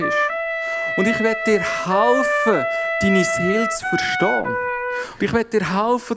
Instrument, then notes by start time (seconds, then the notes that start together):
trumpet
0.00 D5
0.28 E5
1.89 D5
2.52 E5
3.81 F#5
4.44 B4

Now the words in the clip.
ist. Und ich werde dir helfen, deine Seele zu verstehen. Und ich werde dir helfen,